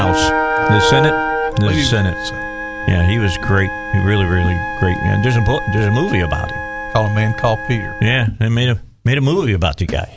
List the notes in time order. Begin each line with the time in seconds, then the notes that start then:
0.00 D#4 A#4 G5
0.79 D#3
1.51 G#3 C5 G#5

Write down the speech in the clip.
House, the Senate, the believe he was Senate. Senate. Yeah, he was great. He really, really great man. There's a bo- there's a movie about him. Call a man called Peter. Yeah, they made a made a movie about the guy.